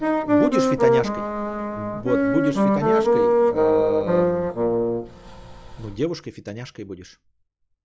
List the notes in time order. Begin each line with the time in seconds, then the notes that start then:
0.00 D#4
0.27 D4
0.50 C4
0.78 A#3
1.02 G#3
2.03 C#4
2.54 G3
2.79 A3
3.03 A#3
3.53 D#3
4.05 F3
4.53 A#2